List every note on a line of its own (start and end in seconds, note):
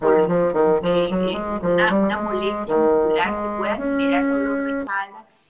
0.01 0.28 D#3
0.28 0.53 F3
0.53 0.80 D#3
0.82 1.09 F3
1.10 1.32 F#3
1.32 1.59 G#3
1.62 1.89 F3
1.89 2.12 G3
2.12 2.66 G#3
2.67 3.21 D#3
3.24 3.77 G#3
3.77 4.85 C#4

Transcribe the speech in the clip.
con eh, eh, una, una molestia muscular que puedan generar dolor de espalda